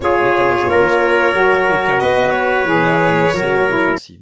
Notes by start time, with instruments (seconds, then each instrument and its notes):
0.00 tuba C#4, saxophone F4, trumpet G#4, violin C#5
0.67 tuba A#3, trumpet A#4
1.33 tuba F#3, saxophone F#4
1.99 tuba B3, trumpet B4, violin D#5
2.29 violin C#5
2.64 tuba E3, saxophone G#4
3.33 tuba F#3, saxophone F#4, trumpet A#4
3.68 saxophone E4